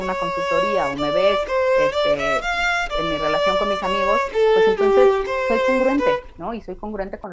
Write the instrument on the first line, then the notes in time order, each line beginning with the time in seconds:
violin
0.00 C#5
0.97 D5
1.47 C5
1.92 D5
2.18 E5
2.41 F5
2.89 D5
3.82 C#5
4.33 A4
4.77 G4
5.26 C5
5.98 B4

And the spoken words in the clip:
una consultoría o me ves este, en mi relación con mis amigos, pues entonces soy congruente, ¿no? Y soy congruente con